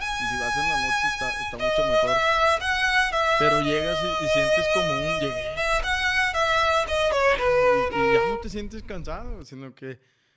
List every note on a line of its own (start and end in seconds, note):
0.00 1.55 G#5
1.59 2.07 D#5
2.07 2.59 E5
2.60 3.12 F#5
3.12 3.63 E5
3.63 5.56 D#5
5.56 5.81 E5
5.83 6.33 F#5
6.33 6.85 E5
6.87 7.11 D#5
7.11 7.37 C#5
7.38 7.90 B4
7.90 8.42 A#4